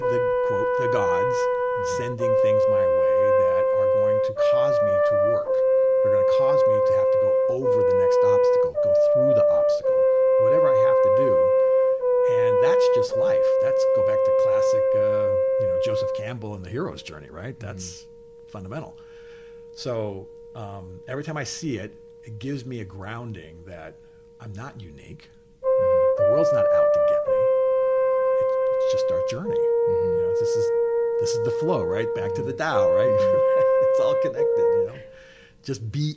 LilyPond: \new Staff \with { instrumentName = "horn" } { \time 4/4 \tempo 4 = 55 b'2 c''2 | d''4 c''2 b'4 | d''4 c''2 b'4 | c''2. ais'4~ |
ais'1~ | ais'2.~ ais'8 c''8 | d''4 c''2 ais'4~ | ais'2 c''4. ais'8 | }